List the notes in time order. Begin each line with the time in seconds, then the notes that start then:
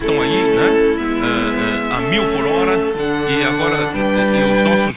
0.00 A3 C#4 E4 A4
0.97 G#3 B3 E5
1.94 A3 C#4 A4
2.94 D3 D4 F#5
3.93 G3 B4 G5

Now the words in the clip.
estão aí, né, uh, uh, a mil por hora, e agora e os nossos